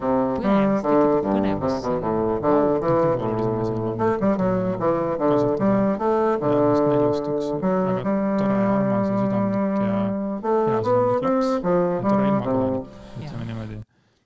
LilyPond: \new Staff \with { instrumentName = "bassoon" } { \time 4/4 \tempo 4 = 150 c4 g4 d4 g,4 | c8 b,8 a,4 d4 e4 | a,2 a8 g8 fis4 | e4 d4 g4 a4 |
d2. fis4 | g1~ | g2 a4 b4 | c'4 f4 g4 c4 | }